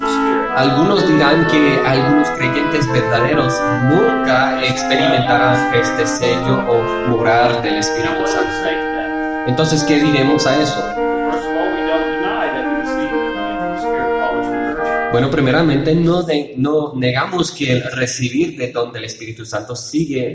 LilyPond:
<<
  \new Staff \with { instrumentName = "flute" } { \time 4/4 \tempo 4 = 126 a'4 b'4 cis''4 dis''4 | e''2 c''4 d''4 | e''2 f''4 g''4 | dis''2. d''4 |
g''1~ | g''2 f''2 | g''1 | f''2. dis''4 | }
  \new Staff \with { instrumentName = "oboe" } { \time 4/4 e'2 a'2 | gis'4 b'4 a'4 g'4~ | g'2 gis'4 g'4~ | g'4 a'8 ais'8 c''4 ais'4~ |
ais'1~ | ais'4 c''2 ais'4~ | ais'2. c''4~ | c''4 ais'4. gis'8 g'4 | }
  \new Staff \with { instrumentName = "clarinet" } { \time 4/4 cis'4 b4 fis'8 e'8 fis'4 | b4 e'4. f'8 e'8 d'8 | c'2. d'4 | dis'8 d'8 c'4 f'2 |
dis'1~ | dis'2. d'4 | dis'1~ | dis'2 d'4 ais4 | }
  \new Staff \with { instrumentName = "bassoon" } { \time 4/4 a4 gis4 fis4 b,4 | e4 gis4 a4 b4 | c'2. b4 | c'4 f8 g8 a4 ais4 |
dis2. dis'4~ | dis'8 d'8 c'8 ais8 gis4 ais4 | dis2 dis'8 d'8 c'8 ais8 | gis8 f8 ais4 ais,4 dis4 | }
>>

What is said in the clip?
the Spirit. Algunos dirán que algunos creyentes verdaderos nunca experimentarán este sello o morar del Espíritu Santo. Entonces, ¿qué diremos a eso? Bueno, primeramente no, de- no negamos que el recibir de don del Espíritu Santo sigue